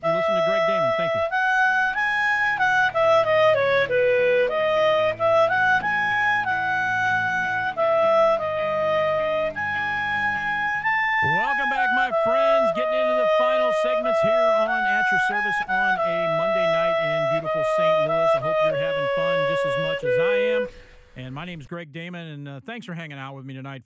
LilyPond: \new Staff \with { instrumentName = "clarinet" } { \time 4/4 \tempo 4 = 93 e''2 fis''4 gis''4 | fis''8 e''8 dis''8 cis''8 b'4 dis''4 | e''8 fis''8 gis''4 fis''2 | e''4 dis''4.~ dis''16 gis''4~ gis''16~ |
gis''8. a''4 gis''8 fis''8 e''4 dis''16~ | dis''4.~ dis''16 e''4 fis''4 gis''16~ | gis''16 fis''8 e''2~ e''16 dis''4 | e''8 dis''8 cis''2 b'4 | }